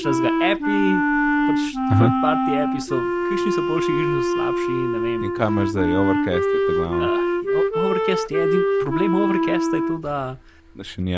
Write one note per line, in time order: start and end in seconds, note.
0.00 0.57 E4
0.59 1.71 D4
1.71 2.85 C4
2.87 5.44 F4
5.44 5.72 E4
5.73 6.30 D4
6.30 6.87 G4
6.88 7.44 F4
7.44 7.70 G4
7.70 8.27 A4
8.30 8.87 G4
8.87 10.01 E4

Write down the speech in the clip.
še zga. Epi, pač parti api so, kakšni so boljši, kakšni so slabši. In kaj imaš zdaj, overcast je to glavno? Uh, overcast je edin, problem overcasta je to, da. Da še ni